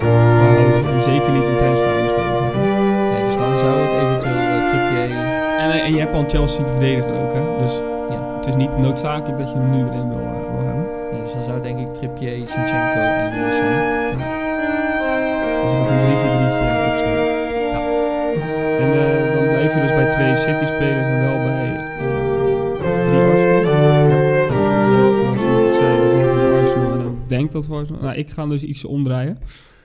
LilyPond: <<
  \new Staff \with { instrumentName = "violin" } { \time 4/4 \tempo 4 = 71 ais'4 d''2. | dis''4 f''4 g''4 f''4~ | f''1~ | f''2~ f''8. g''4 gis''16~ |
gis''8. g''2 f''4~ f''16~ | f''4.~ f''16 g''2~ g''16~ | g''2. c''4 | d''8 c''8 ais'4 a'4 g'4 | }
  \new Staff \with { instrumentName = "viola" } { \time 4/4 f'4 ais'2 b'4 | c''4 ais'2.~ | ais'1~ | ais'1~ |
ais'4.~ ais'16 c''2 ais'16~ | ais'1~ | ais'2 g'4 a'4~ | a'4 g'4 f'2 | }
  \new Staff \with { instrumentName = "horn" } { \time 4/4 d'4 f'2 g'4~ | g'4 f'4 dis'4 d'4~ | d'1~ | d'2~ d'8. dis'4 ais16~ |
ais8. dis'2.~ dis'16~ | dis'8. d'4 dis'2~ dis'16~ | dis'2 ais4 f'4 | fis'4 d'8 c'16 ais16 c'2 | }
  \new Staff \with { instrumentName = "double bass" } { \time 4/4 ais,4 ais2 g4 | c'4 d'4 dis'4 ais4~ | ais1~ | ais2~ ais8. dis'4 d'16~ |
d'8. dis'8 d'8 c'8 ais8 gis4 ais16~ | ais4.~ ais16 dis2~ dis16~ | dis2. f4 | d4 g4 a8 ais8 c'4 | }
>>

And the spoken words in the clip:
behouden. En zeker niet een transfer aan besteden, zeg Nee. maar. Nee, dus dan zou het eventueel eh Trippier... En, eh, en je hebt al een Chelsea verdediger ook, hè? Dus Ja, het is niet noodzakelijk dat je hem nu erin wil, eh, wil hebben. nee, dus dan zou denk ik Trippier, Sinchenko en Lewis zijn. Ja. Dus je gaat een 3-4-3'tje opstellen. Ja. En dan blijf je dus bij twee City-spelers en wel bij drie Arsenal. Ja. Nou, dat is eigenlijk wat je net ook zei. De voorkeur voor Arsenal en ook denk dat voor Arsenal. Nou, ik ga dus iets omdraaien.